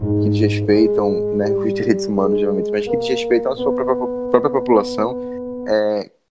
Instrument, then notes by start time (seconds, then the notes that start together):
tuba
0.00 G#2
0.71 G#3
1.43 G3
2.15 G#3
2.86 A#3
3.57 B3